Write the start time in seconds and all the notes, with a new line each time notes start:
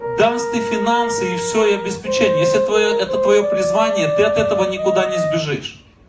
0.00 A#4
2.05 C5
2.71 A#4
3.07 C5
3.41 D5
4.76 D#5